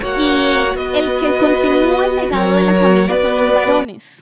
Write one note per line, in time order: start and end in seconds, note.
0.00 0.74 A#3
0.00 3.85 F#4
0.00 0.77 C#5
0.00 0.76 F#5
0.74 2.28 B3
0.74 2.32 B4
0.74 2.30 D#5
2.32 3.08 F#3
2.32 3.08 A#4
2.32 3.08 C#5
3.08 3.85 B3
3.08 3.84 B4
3.08 3.84 D5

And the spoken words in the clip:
Y el que continúa el legado de la familia son los varones.